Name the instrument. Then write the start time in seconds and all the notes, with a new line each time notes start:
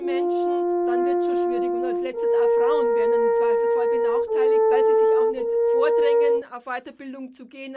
horn
0.00 F4
2.13 A#4
4.27 A4
5.36 A#4